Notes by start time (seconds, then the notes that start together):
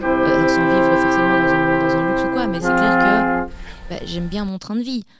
0.00 C3 E4 G4 C5
2.59 F3 C4 F4 G#4